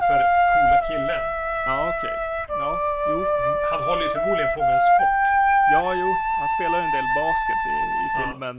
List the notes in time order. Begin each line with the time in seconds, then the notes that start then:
0.00 F5
0.80 E5
2.48 D5
4.14 E5
4.59 F5
4.98 G5
5.82 A5